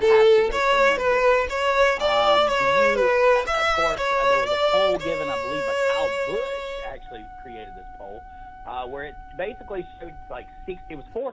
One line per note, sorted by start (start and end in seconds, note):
0.00 0.50 A4
0.51 0.97 C#5
0.97 1.47 B4
1.49 1.99 C#5
1.99 2.48 D5
2.48 2.95 C#5
2.95 3.45 B4
3.46 3.96 E5
3.97 4.46 C#5
4.46 4.95 D5
5.00 6.96 C#5
6.96 11.17 F#5